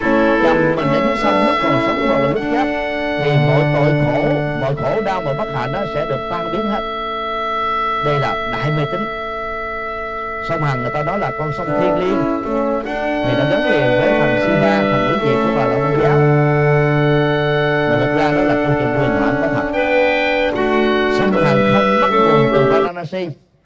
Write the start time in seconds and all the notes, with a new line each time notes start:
0.00 A3 C#4 E4 A4
0.38 G#3 B3
0.77 A3 C#4 A4 E5
1.18 B3 D4
1.58 C#4 E4
1.97 A3 C#4
2.35 D4 F#5
3.17 D3
4.72 A3 C#4 E5
11.65 B3 D4
12.03 C#4 E4
12.44 A3 C#4
12.82 D4 F#5
13.22 C#4
13.61 B3 B4
14.01 A3
14.40 G3 E5
15.18 A3 C#4 A4
15.99 D3 D4 F#5
18.14 D4
18.96 C#4
19.72 B3 B4 G5
20.53 A3 F#4 F#5
21.31 G3 B4 E5
22.09 A3 C#4 A4
22.50 G4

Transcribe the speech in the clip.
chồng mình ở dưới sông lúc còn sống hoặc là lúc chết, thì mọi tội khổ, mọi khổ đau, mọi bất hạnh nó sẽ được tan biến hết. Đây là đại mê tín. Sông hằng người ta nói là con sông thiên liêng vì đã gắn liền với thần Siva thần quỷ diệt của bà la môn giáo. Mà thực ra đó là câu chuyện quyền thoại có thật. Sông hằng không bắt nguồn từ Varanasi.